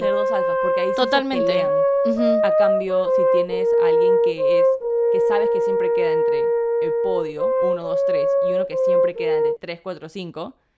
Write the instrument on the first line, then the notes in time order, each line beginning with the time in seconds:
horn
0.00 C5
1.32 C#5
2.16 D#5
2.87 C#5
3.04 C5
3.49 A#4
4.36 C5
4.80 A#4
7.37 C5
7.81 C#5
8.70 C5
9.15 A#4